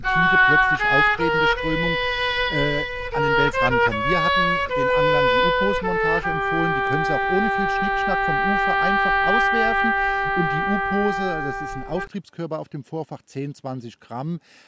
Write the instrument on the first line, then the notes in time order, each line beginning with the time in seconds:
oboe
0.03 F#4
0.78 G#4
1.18 A#4
1.55 B4
3.12 A#4
3.53 C5
3.70 A#4
3.90 C#5
4.69 B4
5.82 A4
6.22 G4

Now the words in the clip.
Tide, plötzlich auftretende Strömung, äh, an den Wels rankommen. Wir hatten den Anglern die U-Pose-Montage empfohlen, die können sie auch ohne viel Schnickschnack vom Ufer einfach auswerfen und die U-Pose, das ist ein Auftriebskörper auf dem Vorfach, 10, 20 Gramm,